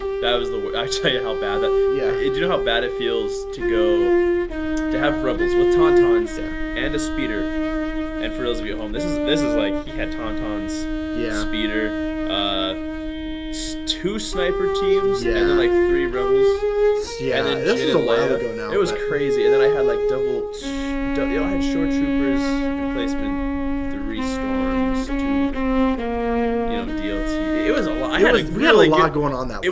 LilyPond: \new Staff \with { instrumentName = "viola" } { \time 4/4 \tempo 4 = 67 g'1 | f'4 dis'4 f'4 dis'4~ | dis'2 d'4 dis'4~ | dis'1 |
g'4 f'4 g'8 gis'8 ais'4~ | ais'4 gis'2 cis'4~ | cis'2. c'4 | cis'8 c'8 ais4 dis'2 | }